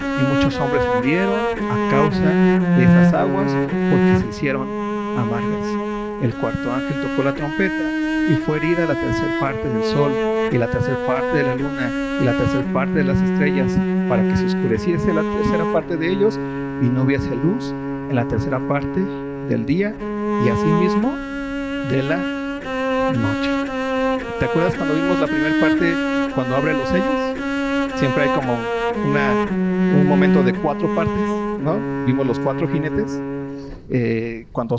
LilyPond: \new Staff \with { instrumentName = "cello" } { \time 4/4 \tempo 4 = 57 cis'8 b8 ais8 gis8 fis8 f8 cis8 fis8 | gis2 cis'4 dis'4 | e'4 a4 b4 cis'4 | fis2 gis4 cis4~ |
cis2. gis4 | cis'4. c'8 cis'8 c'8 ais8 cis'8 | dis'8 cis'8 c'4 cis'8 c'8 ais8 gis8 | fis4 gis4 cis2 | }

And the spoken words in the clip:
y muchos hombres murieron a causa de esas aguas, porque se hicieron amargas. El cuarto ángel tocó la trompeta, y fue herida la tercera parte del sol, y la tercera parte de la luna, y la tercera parte de las estrellas, para que se oscureciese la tercera parte de ellos, y no hubiese luz en la tercera parte del día y asimismo de la noche. ¿Te acuerdas cuando vimos la primera parte cuando abre los sellos? Siempre hay como una, un momento de cuatro partes, ¿no? Vimos los cuatro jinetes eh, cuando